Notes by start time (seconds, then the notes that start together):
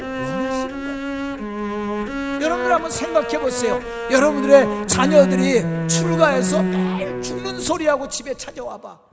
0.00 C4
0.69 C#4
1.38 G#3
2.07 C#4
2.42 B3
2.78 A#3
3.48 B3
3.81 A#3
4.18 G#3
4.86 F#3
5.59 E3
6.28 F#3
6.98 B2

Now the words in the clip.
원하시는 거예요. 여러분들 한번 생각해 보세요. 여러분들의 자녀들이 출가해서 매일 죽는 소리하고 집에 찾아와 봐.